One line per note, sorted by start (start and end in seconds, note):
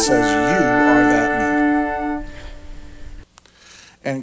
0.00 2.23 D4
0.00 2.18 A4
0.00 2.23 F#5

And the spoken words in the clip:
says, You are that man. And